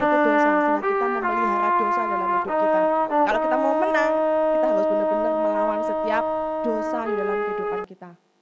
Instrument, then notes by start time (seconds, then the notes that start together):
trombone
0.00 D4
0.81 G4
1.23 F4
2.48 D#4
3.09 D4
3.32 D#4
7.04 G#4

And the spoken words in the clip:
itu dosa, sehingga kita memelihara dosa dalam hidup kita. Kalau kita mau menang, kita harus benar-benar melawan setiap dosa di dalam kehidupan kita.